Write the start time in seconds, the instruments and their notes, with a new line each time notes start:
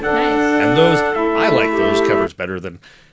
0.00 cello D4, saxophone D4, clarinet A4, trumpet F#5
1.13 cello A3, saxophone E4, trumpet E5
1.71 clarinet G4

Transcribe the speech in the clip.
Yeah. Nice. And those I like those covers better than